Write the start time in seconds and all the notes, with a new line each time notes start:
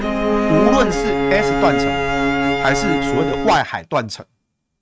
0.00 G#3 C4 G#4 D#5
0.90 C#3 C#4 F5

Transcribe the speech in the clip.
无论是 S 断层，还是所谓的外海断层，